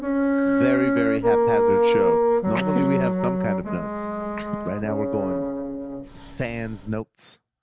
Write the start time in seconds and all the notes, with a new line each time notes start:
0.00 C#4
1.22 A#3
2.42 F#3
3.64 G#3
4.82 C#3